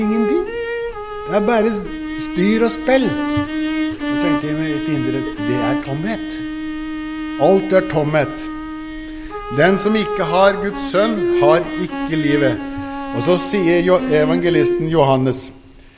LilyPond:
\new Staff \with { instrumentName = "viola" } { \time 4/4 \tempo 4 = 129 gis'4 ais'4 gis'2 | dis'2~ dis'8 d'4 dis'8~ | dis'8 d'4 dis'2 d'8~ | d'8 dis'2.~ dis'8~ |
dis'1 | gis'2. cis'8 dis'8 | f'4 dis'8 cis'8 dis'4 cis'4~ | cis'2 c'4 f'4 | }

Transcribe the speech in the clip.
ingenting. Det er bare styr og spill. Jeg tenkte i mitt indre det er tomhet. Alt er tomhet. Den som ikke har Guds sønn, har ikke livet. Og så sier evangelisten Johannes